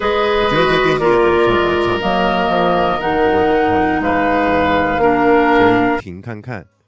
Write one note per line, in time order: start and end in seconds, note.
0.00 0.99 G#3
0.00 0.50 G#4
0.00 1.00 B4
0.00 0.99 D#5
0.52 1.01 F#4
0.99 1.48 A#3
0.99 2.00 F4
0.99 4.00 A#4
0.99 1.99 D5
1.48 1.98 G#3
2.00 2.48 F#3
2.00 3.00 A#3
2.00 3.00 D#5
2.48 2.98 F3
3.00 4.00 D#3
3.00 5.00 D#4
3.00 4.00 F#5
4.00 4.97 G#3
4.00 5.01 B4
4.00 6.00 F5
4.97 5.97 A#3
4.97 6.00 D4
4.97 6.00 A#4